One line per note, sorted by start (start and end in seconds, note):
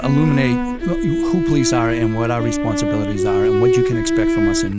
0.00 0.78 B3
0.80 2.36 E4
2.37 3.15 D4
3.15 3.91 F#4
3.91 4.69 E4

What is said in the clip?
illuminate who police are and what our responsibilities are and what you can expect from us and